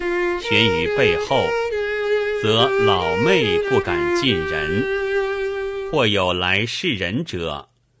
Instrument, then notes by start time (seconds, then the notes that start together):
violin
0.00 F4
0.43 A#4
0.84 G#4
1.29 A#4
1.70 G#4
2.57 G4
2.99 A#4
3.42 G#4
3.63 G4
3.86 F4
4.26 G4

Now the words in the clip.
悬于背后，则老妹不敢近人；或有来世人者，